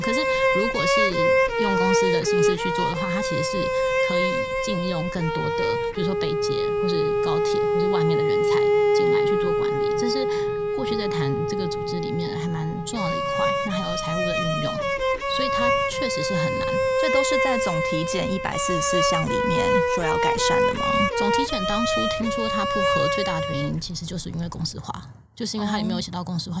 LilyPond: \new Staff \with { instrumentName = "violin" } { \time 4/4 \tempo 4 = 81 c''4 cis''8 c''8 ais'4 gis'8 ais'8 | c''2. ais'4 | gis'1~ | gis'1~ |
gis'4. cis''4 dis''4. | cis''16 c''16 cis''4 c''2~ c''8~ | c''4 cis''4 b'4 ais'8 b'8 | cis''8 ais'8 dis''4 cis''2 | }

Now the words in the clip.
可是如果是用公司的形式去做的话，它其实是可以禁用更多的，比如说北捷或是高铁或是外面的人才进来去做管理，这是过去在谈这个组织里面还蛮重要的一块。那还有财务的运用，所以它确实是很难。这都是在总体检一百四十四项里面说要改善的吗？总体检当初听说它不合最大的原因，其实就是因为公司化，就是因为它里面有写到公司化。